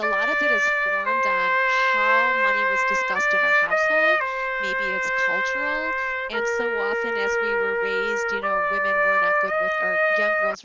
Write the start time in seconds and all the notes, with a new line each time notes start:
0.01 D5
1.05 C5
3.14 D5
3.69 D#5
4.20 C5
6.33 A#4
8.42 D5
9.47 D#5